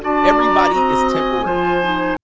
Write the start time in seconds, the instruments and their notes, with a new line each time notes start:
0.00 bassoon D4, clarinet F#4, oboe D5, flute A5
0.37 flute A#5
0.73 bassoon C4, oboe D#5
1.11 flute G#5
1.44 bassoon F3, clarinet F4, oboe C5
1.82 clarinet D#4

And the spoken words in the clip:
Everybody is temporary.